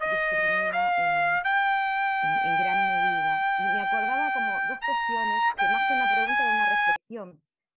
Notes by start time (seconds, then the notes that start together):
0.00 D#5
0.72 F5
1.43 G5
4.81 A#5
5.57 G5
6.27 G#5